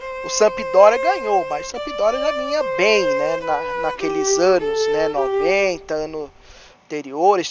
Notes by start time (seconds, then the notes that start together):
0.00 C5
1.75 D5
2.59 C5
3.40 B4
3.99 G4
4.59 A4
5.15 G4